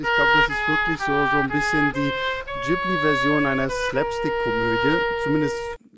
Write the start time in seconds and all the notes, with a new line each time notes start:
0.03 A#4
0.48 G#4
0.98 G4
1.49 G#4
1.94 C5
2.46 C#5
3.68 B4
3.93 A#4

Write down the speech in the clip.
Ich glaube, das ist wirklich so, so ein bisschen die Ghibli-Version einer Slapstick-Komödie. Zumindest